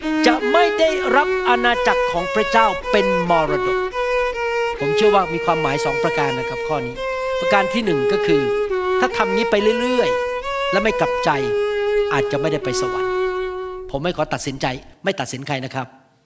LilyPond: \new Staff \with { instrumentName = "violin" } { \time 4/4 \tempo 4 = 138 dis'4 gis'4 fis'2 | b'4 cis''4. b'4 ais'8 | fis'4 b'4 ais'4 gis'4 | ais'1 |
c''2 gis'2 | fis'4 ais'4 b'2 | cis''4 b'4 gis'2~ | gis'4 fis'2. | }